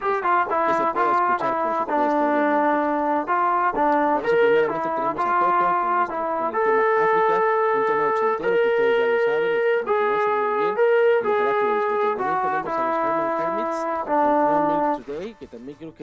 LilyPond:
\new Staff \with { instrumentName = "trombone" } { \time 4/4 \tempo 4 = 128 g'8 f'8 e'4 f'4 e'4 | d'2. f'4 | d'4 ais'4 e'4 f'4~ | f'4 e'4 a'2~ |
a'2 ais'2~ | ais'4 gis'2 ais'4 | gis'2 fis'4 e'4~ | e'2 d'2 | }